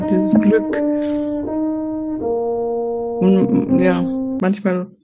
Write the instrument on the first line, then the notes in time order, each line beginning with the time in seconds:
tuba
0.00 D#4
0.72 D4
1.46 D#4
2.21 A#3
3.68 C4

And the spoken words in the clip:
dieses Glück. Ja, manchmal